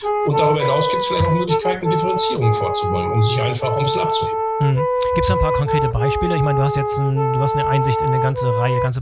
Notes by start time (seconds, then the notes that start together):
0.01 G#4
0.30 A4
0.58 B4
1.47 A4
1.60 G#4
1.82 A4
2.37 G#4
3.58 A4
4.74 B4
5.63 A4
5.94 G#4
7.13 A4
8.33 B4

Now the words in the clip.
Und darüber hinaus gibt es vielleicht auch Möglichkeiten, Differenzierung vorzunehmen, um sich einfach ein bisschen abzuheben. Mhm. Gibt es ein paar konkrete Beispiele? Ich meine, du hast jetzt ein, du hast eine Einsicht in eine ganze Reihe, ganze